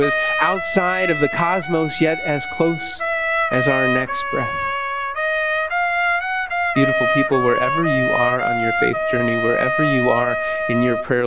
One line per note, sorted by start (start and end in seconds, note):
0.01 0.55 D#5
0.55 1.62 E5
1.62 2.97 F#5
2.99 3.50 E5
3.50 4.04 D#5
4.07 5.14 C#5
5.14 5.68 D#5
5.70 6.20 F5
6.20 6.47 F#5
6.50 6.75 F5
6.75 7.29 D#5
7.31 7.83 C#5
7.83 8.37 D#5
8.38 8.92 F5
8.92 11.05 D#5